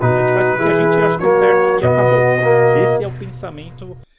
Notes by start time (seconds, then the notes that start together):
0.00 B2 D#4 F#4 B4
0.57 E3 E4 G#4
1.19 F#3 A#3 F#4 C#5
1.81 B2 B3 D#5
2.43 A#3